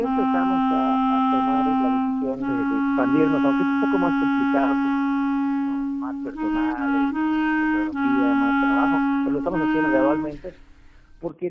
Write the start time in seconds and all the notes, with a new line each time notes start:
0.00 C4
2.38 C#4
6.33 D#4
6.76 C#4
7.11 D#4
7.90 C#4
9.49 D#4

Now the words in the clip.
empezamos a, tomar la decisión de, expandirnos? Aunque es un poco más complicado, porque más personal, eh, metodología, más trabajo, pero lo estamos haciendo gradualmente, porque